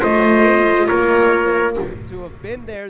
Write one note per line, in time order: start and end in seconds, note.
0.00 0.89 A3
0.00 1.74 F4
0.00 0.87 C5
0.00 0.87 D#5
0.87 1.77 A#3
0.87 1.75 A#4
0.87 1.74 C#5